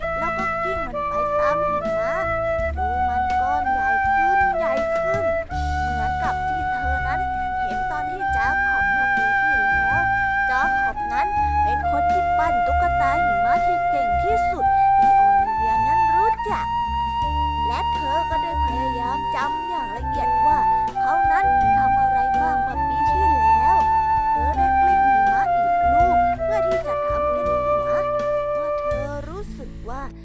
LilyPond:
\new Staff \with { instrumentName = "flute" } { \time 4/4 \tempo 4 = 66 e''4 d''4 e''4 fis''4 | g''4 e''4 fis''2~ | fis''4 g''2. | gis''4 f''2. |
g''4 a''4 ais''2~ | ais''2 a''4 g''4~ | g''4 a''2 g''4 | f''4 e''8 d''2~ d''8 | }